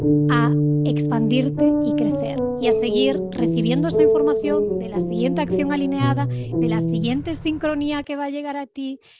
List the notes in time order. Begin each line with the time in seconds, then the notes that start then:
0.00 D3
1.57 D4
2.09 C#4
2.35 B3
2.61 A3
2.87 G#3
3.12 F#3
3.37 E3
3.92 A3
4.43 G#3
4.67 F#3
4.94 F3
5.49 F#3
5.99 B2
6.52 E3